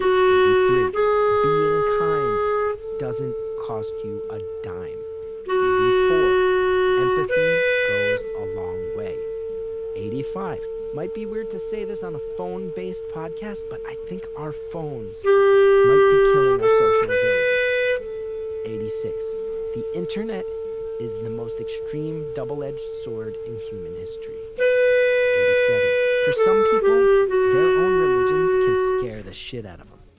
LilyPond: \new Staff \with { instrumentName = "clarinet" } { \time 4/4 \tempo 4 = 66 fis'4 gis'2 a'4~ | a'2 fis'2 | b'4 a'2.~ | a'1~ |
a'8. g'4. a'8 b'4 a'16~ | a'1~ | a'2. b'4~ | b'4 a'8 g'8 fis'2 | }